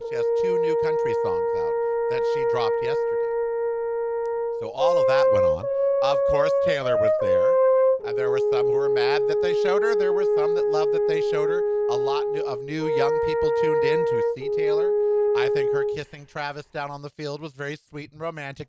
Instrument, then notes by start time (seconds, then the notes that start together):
horn
0.00 A#4
4.77 C5
5.60 C#5
6.81 D#5
7.19 C5
8.00 G#4
12.77 A#4
14.40 G#4